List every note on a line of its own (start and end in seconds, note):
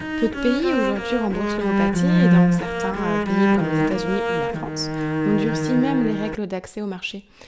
0.00 0.32 D#4
0.33 0.63 C#4
0.63 0.95 C4
0.96 1.29 A#3
1.33 1.60 G#3
1.60 1.93 G3
1.94 2.59 F3
2.61 2.93 A#3
2.95 3.26 G#3
3.26 3.59 G3
3.59 3.91 D#3
3.91 4.54 A#3
4.54 6.33 D#3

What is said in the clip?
Peu de pays aujourd'hui remboursent l'homéopathie et dans certains euh, pays comme les États-Unis ou la France, on durcit même les règles d'accès au marché.